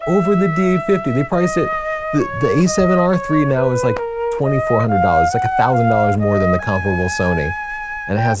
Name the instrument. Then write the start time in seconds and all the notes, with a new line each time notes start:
flute
0.00 E5
1.31 D#5
2.19 C#5
2.65 D#5
3.09 C#5
3.55 B4
3.97 A#4
4.42 D#5
4.87 F5
5.30 F#5
5.72 F5
6.18 D#5
6.59 G#5
8.15 G5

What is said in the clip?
over the D850. They priced it, the, the A7R3 now is like $2,400. It's like $1,000 more than the comparable Sony. And it has